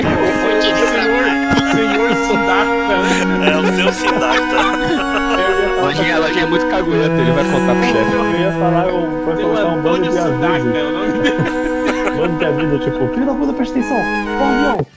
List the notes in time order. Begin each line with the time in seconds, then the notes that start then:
0.00 C4 D#4 G#4 D#5
0.97 C#4 F5
1.96 A#3 A#4
2.94 F#3 F#5
3.93 B3 D#4 B4
4.93 A#3 C#4 C#5
5.41 F#4
5.91 B3 D#4 B4
6.88 E3 E4 G#5
7.40 F#3
7.86 G#3
8.37 E3
8.85 B3 D#4 F#5
13.77 G#3 G#5
14.25 A#4 F#5